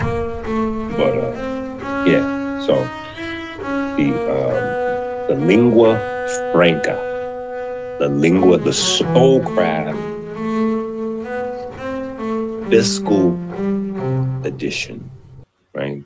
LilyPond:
\new Staff \with { instrumentName = "double bass" } { \time 4/4 \tempo 4 = 133 ais4 a4 ais4 c'4 | cis'2 dis'4 e'4 | cis'4 ais4 b2 | ais4 b2.~ |
b2~ b8 a8 gis8 fis8 | e4 a4 gis4 a4~ | a4 b4 c'4 a4 | g4 f4 g4 c4 | }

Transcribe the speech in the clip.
but uh, yeah, so the um, the lingua franca, the lingua, the soulcraft fiscal edition, right?